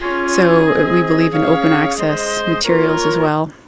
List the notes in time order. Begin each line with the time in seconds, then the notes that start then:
0.00 C#4 F4 G#4 C#5
0.65 C4 G#4 D#5
1.31 C#4 C#5 F5
1.97 G#3 C5 D#5
2.63 A#3 F4 A#4 C#5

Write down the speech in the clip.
So uh, we believe in open access materials as well.